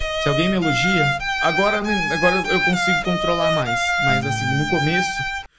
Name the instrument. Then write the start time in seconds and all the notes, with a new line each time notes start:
violin
0.00 D#5
0.61 F5
1.19 G5
1.84 G#5
2.44 G5
2.73 F5
3.04 D#5
3.65 F5
4.21 G5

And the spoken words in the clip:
Se alguém me elogia, agora, agora eu consigo controlar mais. Mas, assim, Hum. no começo,